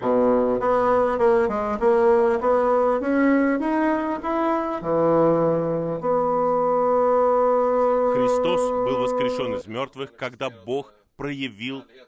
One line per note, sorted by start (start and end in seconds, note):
0.01 0.59 B2
0.59 1.18 B3
1.18 1.48 A#3
1.48 1.78 G#3
1.79 2.39 A#3
2.40 3.00 B3
3.00 3.59 C#4
3.59 4.19 D#4
4.22 4.81 E4
4.81 6.00 E3
6.00 9.60 B3